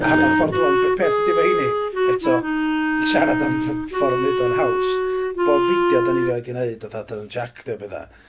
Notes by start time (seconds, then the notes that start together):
0.00 D#4
0.49 F#4
0.98 G#4
1.92 F#4
2.21 E4
2.41 D#4
3.90 F#4
5.34 F4